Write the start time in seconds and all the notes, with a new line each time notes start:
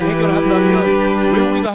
0.00 E3 E4 G4 B4
0.44 F#3
0.84 G3 D4